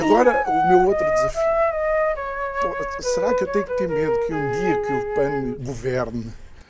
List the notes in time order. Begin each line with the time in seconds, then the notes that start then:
0.00 A#5
0.22 G#5
0.44 F#5
0.88 D#5
1.34 E5
1.71 D#5
2.15 C#5
3.03 B4
3.45 C#5
3.67 B4
3.88 A#4
4.31 G#4